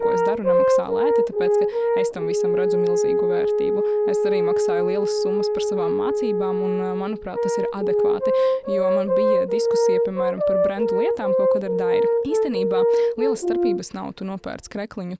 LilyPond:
\new Staff \with { instrumentName = "horn" } { \time 4/4 \tempo 4 = 139 ais'4 c''4 ais'4 gis'4 | ais'4 gis'2.~ | gis'1~ | gis'1~ |
gis'4 ais'4 gis'4 c''4 | cis''4 c''4 ais'4. c''8 | d''4 ais'4 c''4 ais'4~ | ais'8 a'8 ais'4. a'8 f'4 | }